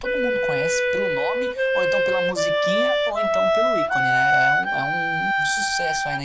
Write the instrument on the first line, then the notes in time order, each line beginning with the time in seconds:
clarinet
0.03 B4
1.56 C5
2.35 D5
3.13 E5
3.89 F#5
4.64 G5